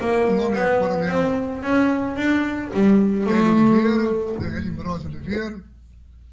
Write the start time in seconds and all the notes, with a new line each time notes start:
0.00 A#3
0.54 B3
1.08 C4
1.63 C#4
2.16 D4
2.73 G3
3.26 A3